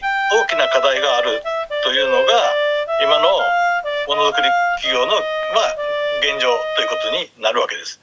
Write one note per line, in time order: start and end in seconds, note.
0.01 0.48 G5
0.48 0.94 E5
0.94 1.42 D5
1.44 1.68 E5
1.69 1.93 D5
1.94 2.40 C5
2.40 2.86 D5
2.86 3.34 E5
3.37 3.83 F5
3.83 4.07 D5
4.09 4.31 D#5
4.31 4.79 F5
4.83 5.76 D#5
5.76 6.24 D5
6.24 7.18 D#5